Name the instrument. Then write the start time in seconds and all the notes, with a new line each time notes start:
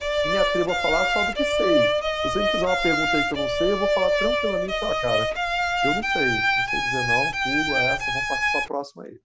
violin
0.00 D5
0.68 F5
1.35 D5
2.01 D#5
2.66 F5
3.35 D5
4.68 D#5
5.35 F5
6.02 G5
6.67 G#5
7.32 G5
7.99 G#5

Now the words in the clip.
e me atrevo a falar só do que sei. Se você me fizer uma pergunta aí que eu não sei, eu vou falar tranquilamente, ó, cara, eu não sei, não sei dizer não, pulo essa, vamos partir para a próxima aí.